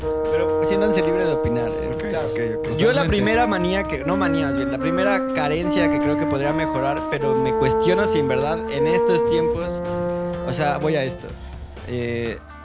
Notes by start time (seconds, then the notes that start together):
0.00 D#3
3.19 D#4
3.99 C#4
4.77 C4
5.61 D4
6.39 D#4
7.18 A3
8.75 A#3
9.60 F3